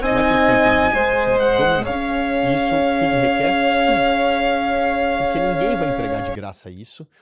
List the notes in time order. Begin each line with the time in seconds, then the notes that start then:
0.00 C4 D#4 D#5 G#5
0.93 G#3 G#4 C5
1.38 F#5
1.83 C#4 C#5 F5